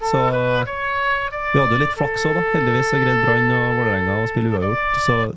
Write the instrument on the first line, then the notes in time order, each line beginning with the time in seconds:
oboe
0.00 A4
0.32 B4
0.65 C#5
1.31 D5
1.96 A4
4.61 D5